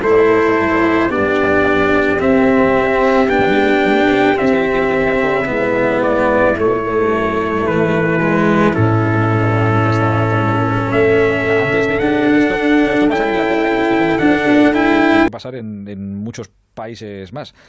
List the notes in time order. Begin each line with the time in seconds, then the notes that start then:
0.00 A3 E4 A4 C5
1.09 B3 D4 G4 D5
2.18 C4 E5
3.28 B3 D4 G5
4.35 C4 E5
4.41 C4
5.45 G#3 B3 E4
6.02 D5
6.57 A3 C#5
7.65 E3 B4
8.19 G#3
8.72 A2 C#4 A4
10.91 A3 A4 E5
11.99 D4 F#5
13.08 C#4 E4 G5
14.18 D4 F#5
14.73 E4 G5